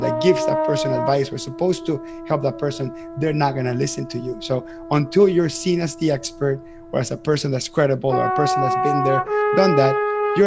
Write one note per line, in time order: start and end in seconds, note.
0.00 1.14 D#4
1.14 8.06 E4
8.10 9.25 F#4
9.26 10.41 G#4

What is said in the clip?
that gives that person advice, we're supposed to help that person, they're not going to listen to you. So until you're seen as the expert or as a person that's credible or a person that's been there, done that, your